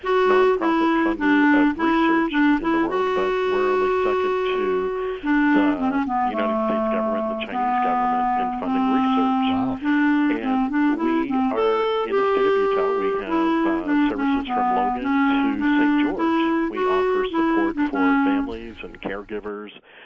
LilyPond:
\new Staff \with { instrumentName = "clarinet" } { \time 4/4 \tempo 4 = 104 fis'4 e'4 d'4 e'4 | d'8 e'8 fis'2.~ | fis'4 d'4 c'16 cis'16 b8 a4~ | a4 b2 c'4~ |
c'4 d'4 c'8 d'8 e'8 c'8 | a'4 g'2 e'4 | d'8 cis'8 b4 cis'4 d'4 | e'4 fis'4 e'8. d'16 cis'4 | }